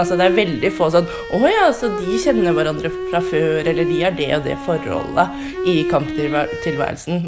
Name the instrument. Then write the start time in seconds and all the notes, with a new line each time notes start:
viola
0.01 F4
0.43 D#4
0.91 A#4
1.80 G#4
2.02 F#4
2.22 F4
2.71 F#4
3.61 F4
4.08 C#4
5.53 F#4
5.75 F4
6.00 D#4
6.44 A#4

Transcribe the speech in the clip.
Altså, det er veldig få sånn Å ja, så de kjenner hverandre fra før, eller de har det og det forholdet i kamptilværelsen.